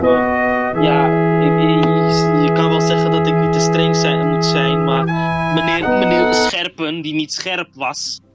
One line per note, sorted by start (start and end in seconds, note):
0.00 0.72 B3
0.00 0.75 F#4
0.00 6.16 B4
0.00 0.74 D#5
0.72 5.78 E3
0.72 5.08 G#4
0.72 5.06 E5
5.06 5.81 E4
5.06 5.78 G#5
5.81 6.50 B3
5.81 6.50 D#4
5.81 6.50 F#5
6.17 6.50 A4